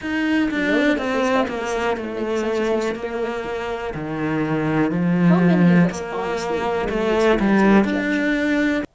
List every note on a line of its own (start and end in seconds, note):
0.00 0.50 D#4
0.50 0.97 D4
0.97 1.47 C4
1.48 1.96 A#3
1.96 2.95 A3
2.95 3.93 A#3
3.94 4.91 D#3
4.91 5.89 F3
5.90 6.88 A#3
6.89 7.38 A3
7.39 7.84 G3
7.84 8.83 D4